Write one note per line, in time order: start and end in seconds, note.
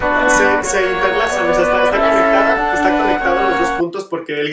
0.00 0.61 B3
0.00 0.63 D4
0.00 0.64 F#4
0.00 0.63 B4
0.63 1.29 A#3
0.63 1.91 F#4
0.63 1.28 C#5
0.63 1.60 C#5
1.29 1.92 B3
1.29 1.92 D5
1.60 1.92 B4
1.92 2.56 C#4
1.92 2.56 E4
1.92 2.87 A4
1.92 2.54 E5
2.54 3.20 D4
2.54 3.18 D4
2.54 3.81 F#5
2.87 3.19 B4
3.18 3.81 A#3
3.18 3.81 C#4
3.18 3.81 C#5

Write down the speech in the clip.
Se, se interlazan, o sea, está, está conectada, está conectado los dos puntos porque el